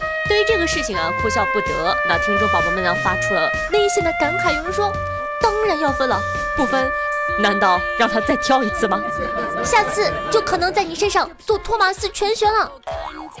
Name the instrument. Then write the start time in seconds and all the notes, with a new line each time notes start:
trumpet
0.00 D#5
0.93 C5
1.84 D5
2.76 D#5
3.71 F5
4.64 D5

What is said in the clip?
对于这个事情啊，哭笑不得。那听众宝宝们呢，发出了内心的感慨，有人说。当然要分了，不分，难道让他再跳一次吗？下次就可能在你身上做托马斯全旋了。